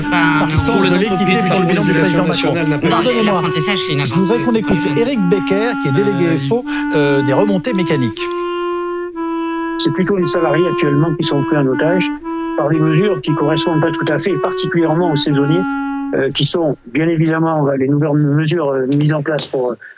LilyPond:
\new Staff \with { instrumentName = "clarinet" } { \time 4/4 \tempo 4 = 118 d'4 cis'4 b4. d'8~ | d'8 cis'8 d'8 e'8 fis'2 | e'4 d'4 cis'2~ | cis'4 d'2 e'4 |
f'2 e'2 | f'2 e'4 d'4 | e'4 fis'4 e'2 | fis'4 e'8 d'8 cis'2 | }